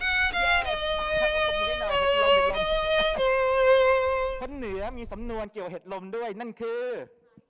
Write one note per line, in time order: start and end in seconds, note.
0.00 0.32 F#5
0.32 0.64 F5
0.64 1.89 D#5
1.89 2.52 C#5
2.53 3.17 D#5
3.17 4.43 C5